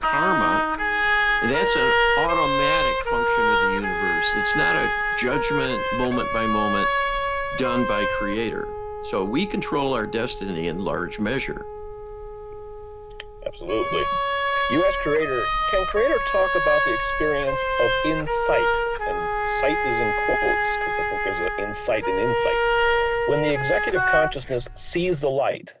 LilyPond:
\new Staff \with { instrumentName = "oboe" } { \time 4/4 \tempo 4 = 79 dis'4 gis'4 ais'4 c''4 | ais'4 gis'2 ais'8 c''8 | cis''2 c''4 gis'4~ | gis'1~ |
gis'2 cis''2 | dis''4 cis''2 c''4 | ais'4 gis'2.~ | gis'4 ais'2 gis'8 fis'8 | }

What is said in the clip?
karma. And that's an automatic function of the universe. It's not a judgment moment by moment done by creator. So we control our destiny in large measure. Absolutely. You asked Creator, can Creator talk about the experience of insight? And sight is in quotes because I think there's an insight and insight. When the executive consciousness sees the light,